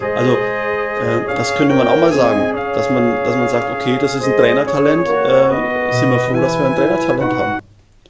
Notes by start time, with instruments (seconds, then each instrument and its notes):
0.00 tuba G#3, trombone G#4, horn C5, trumpet D#5
1.24 tuba C#4, horn C#5, trumpet F5
1.68 tuba C4, trombone A#4, trumpet G5
1.90 tuba A#3
2.10 tuba C4, trombone G#4, horn D#5, trumpet G#5
2.53 tuba C#4, horn C#5, trumpet F5
4.19 tuba G#3, horn C5, trumpet D#5
4.64 tuba C#4, horn C#5, trumpet C#5
5.05 tuba A#3, trombone F#4
5.46 tuba B3, horn B4, trumpet D#5
5.91 tuba B2
6.31 tuba E3, trombone E4, trumpet G#5
6.75 tuba E4
7.20 tuba D#4, trombone F#4, trumpet F#5